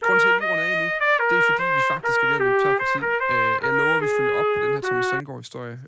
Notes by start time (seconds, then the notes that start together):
0.01 A#4
0.40 D#5
0.99 D5
1.19 A#4
1.58 C5
2.03 A#4
2.39 G4
2.79 C5
3.01 A#4
3.20 C5
3.62 A#4
4.01 G#4
4.83 F#4